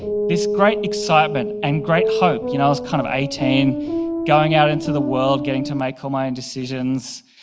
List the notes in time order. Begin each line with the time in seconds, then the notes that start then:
0.00 G#3
1.93 A3
2.41 B3
2.89 C#4
3.38 D4
3.86 E4
4.84 D4